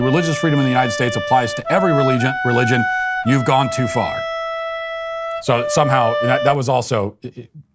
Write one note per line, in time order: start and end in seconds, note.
0.00 1.63 D5
1.64 2.18 E5
2.18 3.24 F#5
3.24 5.42 E5
5.46 6.55 D5